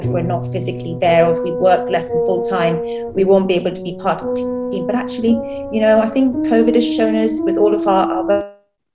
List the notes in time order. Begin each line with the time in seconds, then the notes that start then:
0.02 B2
1.04 B3
2.08 A#3
3.17 F#3
4.21 B3
5.27 C#4
6.33 D#4
7.37 E4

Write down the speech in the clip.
if we're not physically there or if we work less than full time, we won't be able to be part of the team. But actually, you know, I think COVID has shown us with all of our, our